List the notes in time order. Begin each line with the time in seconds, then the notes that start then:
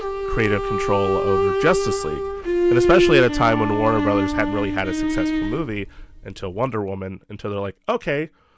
0.00 G4
2.45 F4
3.26 D4
4.83 D#4